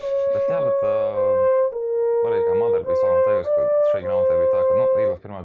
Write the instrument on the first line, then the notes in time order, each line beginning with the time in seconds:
horn
0.00 C#5
1.13 C5
1.72 A#4
2.85 C5
3.44 D5
4.02 C5